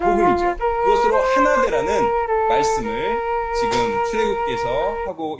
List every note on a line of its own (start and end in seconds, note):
0.00 0.55 F4
0.59 1.11 A#4
1.11 1.68 C5
1.71 2.27 A#4
2.27 2.83 A4
2.83 5.08 A#4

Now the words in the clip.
복음이죠. 그것으로 하나 되라는 말씀을 지금 출애굽께서 하고